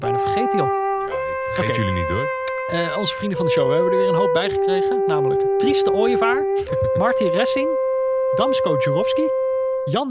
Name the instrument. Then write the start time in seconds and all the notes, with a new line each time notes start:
horn
0.01 G4
1.10 C5
3.33 B4
4.42 G4
6.66 C5